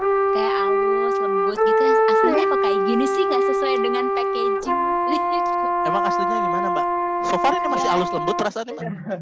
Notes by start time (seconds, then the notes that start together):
0.00 G4
1.56 A4
2.32 G4
4.65 F4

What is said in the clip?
kayak halus, lembut gitu. Aslinya kok kayak gini sih nggak sesuai dengan packaging. Emang aslinya gimana Mbak? So far ini masih Ya. halus lembut perasaannya Mbak?